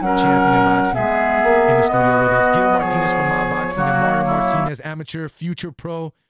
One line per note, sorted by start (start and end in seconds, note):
0.00 0.94 F#3
0.00 0.92 C#4
0.00 0.94 A#4
0.00 0.94 F#5
0.92 1.42 G#3
0.92 3.73 B3
0.92 1.88 G#4
0.92 1.87 E5
1.42 1.89 A#3
1.87 2.83 B3
1.87 2.80 F#4
1.87 2.79 D#5
2.79 3.75 F3
2.79 3.74 G#4
2.79 4.66 C#5
3.75 4.68 F#3
3.75 4.69 A#3
3.75 4.23 F#4
4.26 4.69 E4